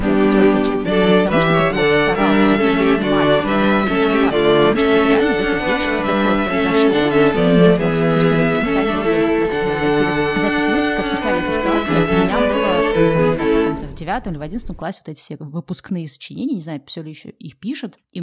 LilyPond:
<<
  \new Staff \with { instrumentName = "violin" } { \time 4/4 \tempo 4 = 139 g'2 d''4 e''4 | fis''4 e''2 d''4 | e''2 d''4 e''4 | fis''2 e''2 |
fis''8 e''8 d''4 e''2~ | e''2 fis''2~ | fis''2. e''4~ | e''8 d''8 cis''4 b'4 a'4 | }
  \new Staff \with { instrumentName = "violin" } { \time 4/4 d'2 a'4 b'8 cis''8 | d''4 ais'4 a'8 g'8 fis'4 | b'4 a'8 g'8 f'4 a'4~ | a'4 b'2 a'4~ |
a'2 gis'2 | a'1~ | a'2 b'4. gis'8 | a'8 b'4 a'4 gis'8 e'4 | }
  \new Staff \with { instrumentName = "viola" } { \time 4/4 b2 d'4 g'4 | a'4 d'4 cis'4 d'4~ | d'4 cis'4 a4 cis'4 | d'2. cis'4 |
d'8 cis'8 b8 a8 b2 | cis'8 d'8 e'4 d'2~ | d'2. e'8 d'8 | cis'8 b8 cis'16 d'16 cis'16 d'16 e'8 b8 cis'4 | }
  \new Staff \with { instrumentName = "cello" } { \time 4/4 g2 fis4 e4 | d4 g4 a4 d4 | g4 a4 d4 a4 | d'8 cis'8 b8 a8 g4 a4 |
d4 f4 e2 | a2 d2 | d'4. cis'8 b8 a8 gis8 e8 | fis8 gis8 a4 e4 a4 | }
>>